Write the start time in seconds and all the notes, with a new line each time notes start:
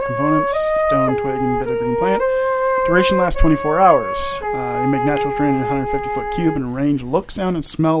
0.00 C#5
0.53 D#5
1.07 G#4
1.65 A#4
2.19 C5
3.34 C#5
4.41 G#4